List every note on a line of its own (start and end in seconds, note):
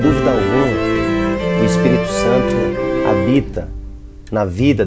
0.00 0.34 C4
0.00 0.35 C4
0.00 0.69 G4
0.00 1.36 E5
0.35 0.69 B3
0.35 0.69 D4
0.69 1.03 A3
0.69 1.37 E4
0.69 2.08 C5
1.06 1.40 G3
1.38 2.07 F3
1.38 2.05 A4
1.38 2.71 D5
2.05 2.75 G3
2.05 2.39 G4
2.05 2.74 B4
2.42 2.76 F4
2.71 3.45 C3
2.71 3.42 G4
2.71 3.39 C5
2.78 3.46 E4